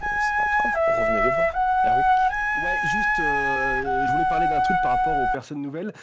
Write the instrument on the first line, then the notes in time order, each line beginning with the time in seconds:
flute
0.00 G#5
0.74 E5
1.53 F#5
2.28 G#5
3.83 F#5